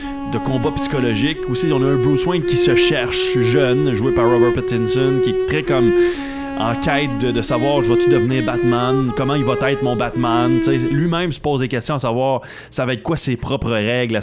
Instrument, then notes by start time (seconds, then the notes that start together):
viola
0.00 C#4
1.34 F#4
2.42 F4
2.95 F#4
4.03 F4
4.57 F#4
5.65 F4
6.14 C#4
7.48 D#4
7.74 F4
8.30 D#4
8.52 F4
8.78 G4
9.07 G#4
10.12 E4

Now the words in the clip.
de combats psychologiques. Aussi, on a un Bruce Wayne qui se cherche, jeune, joué par Robert Pattinson, qui est très comme en quête de, savoir je vais-tu devenir Batman, comment il va être mon Batman? Lui-même se pose des questions à savoir ça va être quoi ses propres règles à